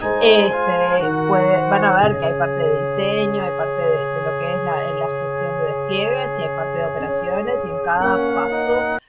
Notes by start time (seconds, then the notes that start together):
0.00 G#3 D#4 C5 G#5
0.51 F4
0.98 D#3 F#4 A#4 F#5
1.50 C5
2.01 C#3 G#4 C#5 F5
6.99 C#4
8.00 A#3 C#4 F#5
8.50 D#4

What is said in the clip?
Este, puede, van a ver que hay parte de diseño, hay parte de, lo que es la, la gestión de despliegues y hay parte de operaciones y en cada paso